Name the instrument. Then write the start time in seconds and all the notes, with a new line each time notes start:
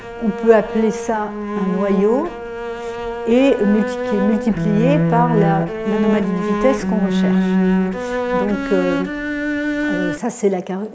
cello
0.00 A#3
1.12 G#3
2.26 A#3
3.37 B3
4.55 E3
5.67 A3
6.23 G#3
6.82 F#3
7.92 B3
8.50 C#4
9.05 D4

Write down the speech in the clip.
on peut appeler ça un noyau et qui est multiplié par l'anomalie de vitesse qu'on recherche. Donc euh, euh, ça c'est la,